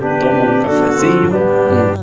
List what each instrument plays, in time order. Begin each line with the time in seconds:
0.00 tuba B3, trombone D4, trumpet G4, clarinet B4
0.32 tuba C4
0.65 tuba D4, trumpet F#4, clarinet A4
0.95 tuba D3, trombone C4
1.30 tuba G3, trombone B3, trumpet D4, clarinet G4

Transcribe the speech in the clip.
toma um cafezinho, um